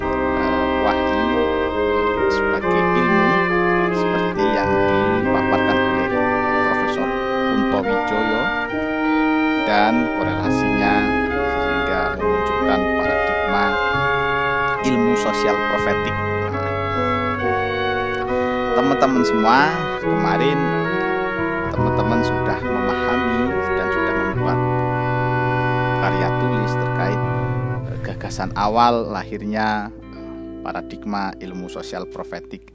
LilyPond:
<<
  \new Staff \with { instrumentName = "oboe" } { \time 4/4 \tempo 4 = 69 c''2. d''4~ | d''8 c''8 b'4 c''4 d''4 | dis''4 f''4 g''2 | gis''4 f''4 dis''4 f''4~ |
f''4 dis''2 e''4 | fis''4 dis''4 e''8 dis''8 cis''4~ | cis''4 b'4 dis''4 cis''4 | b'1 | }
  \new Staff \with { instrumentName = "trumpet" } { \time 4/4 g'2 c''8 ais'8 c''4 | gis'4 g'2.~ | g'4 ais'2. | gis'2 c''8 dis''4 cis''16 c''16 |
cis''4 c''2 cis''4~ | cis''4 b'2. | ais'4 fis'4 b'4 ais'4 | fis'1 | }
  \new Staff \with { instrumentName = "saxophone" } { \time 4/4 dis'2. gis'8 g'8 | f'8 dis'8 d'4 dis'4 d'4 | c'4 d'4 dis'2~ | dis'4 cis'4 gis'2~ |
gis'1 | fis'2 e'8 fis'8 gis'4 | fis'8 e'8 dis'4 fis'4. e'8 | d'1 | }
  \new Staff \with { instrumentName = "tuba" } { \time 4/4 c'4. ais8 gis8 g8 f4~ | f4 g4 c'4 b4 | c'4 ais4 dis'4 cis'4 | c'4 cis'4 gis8 c'8 cis'4 |
cis4 gis2 cis'8 b8 | ais4 b8 ais8 gis8 fis8 e4 | fis4 b,4 b4 fis4 | b,1 | }
>>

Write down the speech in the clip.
uh, wahyu uh, sebagai ilmu seperti yang dipaparkan oleh Profesor Kunto Wijoyo dan korelasinya sehingga memunculkan paradigma ilmu sosial profetik teman-teman semua kemarin eh, teman-teman sudah memahami dan sudah membuat karya tulis terkait eh, gagasan awal lahirnya eh, paradigma ilmu sosial profetik.